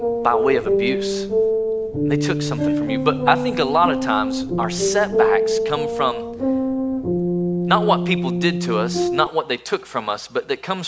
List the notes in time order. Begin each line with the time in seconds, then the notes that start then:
0.00 A#3
0.30 A3
0.65 G3
1.29 A3
1.94 D3
2.57 D4
2.86 C4
3.18 B3
3.82 C4
4.50 F3
4.78 G3
5.11 A3
5.74 A#3
6.39 C4
7.04 F3
8.94 F4